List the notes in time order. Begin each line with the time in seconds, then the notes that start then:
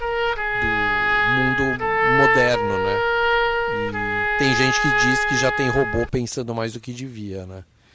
0.00 A#4
0.36 G#4
1.79 A4
2.52 A#4
3.92 G#4